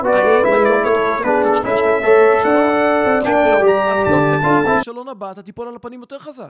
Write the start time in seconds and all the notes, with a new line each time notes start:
0.00 B3 F#4 B4
0.06 D5
0.24 A3
0.42 G#3 E4 E5
0.64 D5
0.84 A3 A4 C#5
1.23 B3 D4 G#4 B4
1.44 A4
1.62 C#4 E4 A4 E5
2.02 A3 A4 C#5
2.43 D4 D5 F#5
3.04 C4
3.24 A#3 D4 G5
3.43 A3
3.61 G3 G4 A#5
4.04 D3 A5
4.43 D4 F4 A4
4.65 C4 E4